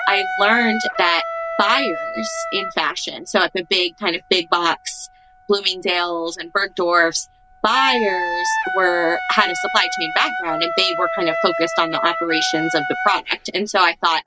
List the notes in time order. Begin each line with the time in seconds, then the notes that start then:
0.00 F#5
0.94 E5
2.74 F#5
7.72 A5
8.64 F#5
10.47 E5
12.29 F#5